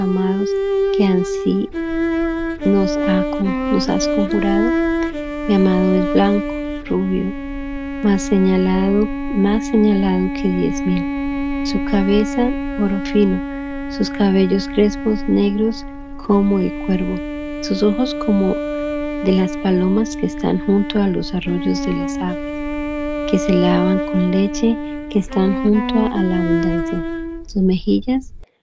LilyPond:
\new Staff \with { instrumentName = "viola" } { \time 4/4 \tempo 4 = 70 g'2 e'4 d'4 | c'8 d'8 e'4 d'2 | cis'1~ | cis'1~ |
cis'2. d'4~ | d'1~ | d'4 cis'4 d'2~ | d'4. c'8 b8 e'4. | }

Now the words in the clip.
amados que así nos, ha, nos has conjurado. Mi amado es blanco, rubio, más señalado, más señalado que diez mil. Su cabeza, oro fino, sus cabellos crespos, negros como el cuervo, sus ojos como de las palomas que están junto a los arroyos de las aguas, que se lavan con leche, que están junto a la abundancia. Sus mejillas